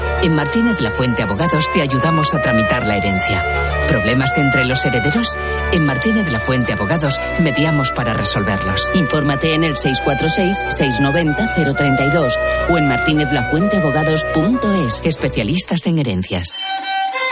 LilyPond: \new Staff \with { instrumentName = "trumpet" } { \time 4/4 \tempo 4 = 128 ais'2. c''4 | cis''4 dis''4 f''2 | dis''4 f''4 fis''4 d''4~ | d''2. e''4~ |
e''4 d''2.~ | d''4 g''2 gis''4 | fis''4 f''4 dis''4 f''4 | fis''4 dis''2 cis''4 | }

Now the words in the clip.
En Martínez La Fuente Abogados te ayudamos a tramitar la herencia. ¿Problemas entre los herederos? En Martínez La Fuente Abogados mediamos para resolverlos. Infórmate en el 646-690-032 o en martinezlafuenteabogados.es. Especialistas en herencias.